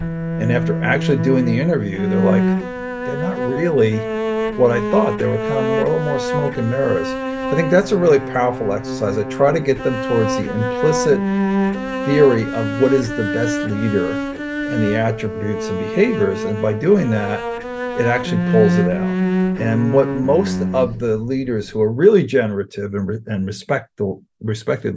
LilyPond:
\new Staff \with { instrumentName = "cello" } { \time 4/4 \tempo 4 = 92 e2. fis4 | b2 a4 gis4 | a4 b4 c'2 | c2. c'4 |
b4 g4 c'4 cis'4 | d'4 cis'4 d'4 a4~ | a2 ais4 b4 | f4 fis4 cis4 fis,4 | }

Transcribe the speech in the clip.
And after actually doing the interview, they're like, they're not really what I thought. They were kind of more, a little more smoke and mirrors. I think that's a really powerful exercise. I try to get them towards the implicit theory of what is the best leader and the attributes and behaviors. And by doing that, it actually pulls it out. And what most of the leaders who are really generative and, re- and respectful, respected